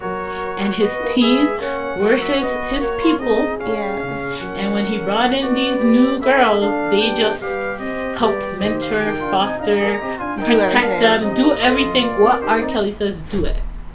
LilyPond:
<<
  \new Staff \with { instrumentName = "trumpet" } { \time 4/4 \tempo 4 = 150 cis''2 dis''4 e''4 | fis''4. e''8 dis''4 cis''4 | dis''4 f''2 fis''4~ | fis''4. d''2 e''8~ |
e''8 f''4 g''4 f''4 dis''8~ | dis''8 d''4 dis''8 f''8 g''4 gis''8 | ais''4. gis''8 g''4 f''4 | dis''2 d''4 c''8 d''16 dis''16 | }
  \new Staff \with { instrumentName = "horn" } { \time 4/4 ais'2 b'2 | cis''4 ais'4 b'4 ais'4 | gis'2. ais'4~ | ais'4. b'2 a'8~ |
a'4. g'4 b'4 c''8~ | c''8 b'4 c''4 ais'4 dis''8 | f''8 d''8 dis''8 f''8 ais'4. gis'8 | g'4 c''8 a'8 ais'2 | }
  \new Staff \with { instrumentName = "trombone" } { \time 4/4 fis'2. gis'4 | cis'4 fis'2~ fis'8 f'8 | dis'4 cis'2.~ | cis'4. fis'4 g'4 e'8~ |
e'8 d'2 g'4.~ | g'2. f'8 dis'8~ | dis'8 gis'8 g'8 f'8 dis'4 d'4 | dis'4 f'2 g'8 dis'8 | }
  \new Staff \with { instrumentName = "tuba" } { \time 4/4 fis2 b8 ais8 gis4 | ais4 fis4 b4 ais4 | c'4 cis'4 cis4 fis4~ | fis4. b2 cis'8~ |
cis'8 d'4 b4 g4 c'8~ | c'8 g4 dis4 dis'8 d'8 c'8 | d'8 ais8 c'8 d'8 dis'4 ais4 | c'8 ais8 a8 f8 ais8 c'8 dis'8 c'8 | }
>>